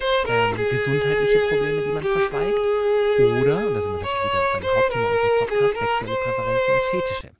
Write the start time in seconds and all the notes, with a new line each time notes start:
0.00 C5
0.25 A#4
0.56 G#4
2.02 G4
2.31 G#4
4.03 C#5
4.62 C5
4.90 A#4
5.49 G#4
5.74 A#4
6.06 C5